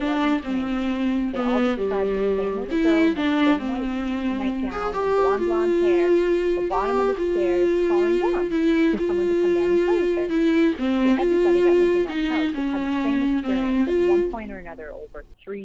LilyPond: \new Staff \with { instrumentName = "viola" } { \time 4/4 \tempo 4 = 134 d'4 c'2 b4 | g2 e'4 d'4 | c'2~ c'8 gis'8 g'4 | f'2. g'4 |
f'2. e'4 | f'2. e'4 | c'4 f'2 dis'4 | cis'2 c'4 f'4 | }